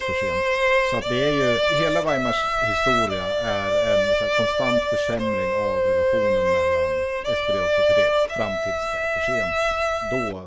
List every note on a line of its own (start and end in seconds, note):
0.00 1.01 C5
1.01 2.05 D5
2.08 3.09 E5
3.09 5.16 D5
5.19 7.24 C5
7.24 8.28 D5
8.29 10.33 E5